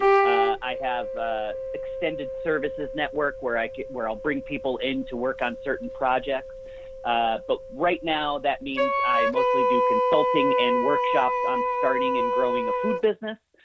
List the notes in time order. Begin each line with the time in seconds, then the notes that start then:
0.00 G4
0.56 C5
8.75 C#5
9.33 B4